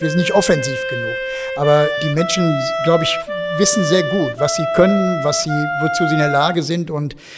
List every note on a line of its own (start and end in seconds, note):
0.00 1.61 C5
1.61 2.16 D5
2.16 3.25 E5
3.26 4.35 D5
4.36 5.45 E5
5.46 6.55 F5